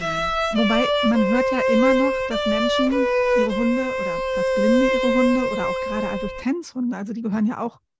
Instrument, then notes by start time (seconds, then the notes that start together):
violin
0.00 E5
0.55 D5
1.13 C5
2.30 D5
2.91 B4
3.48 C5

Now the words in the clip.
Mhm. Wobei man hört ja immer noch, dass Menschen ihre Hunde oder das Blinde ihre Hunde oder auch gerade Assistenzhunde, also die gehören ja auch,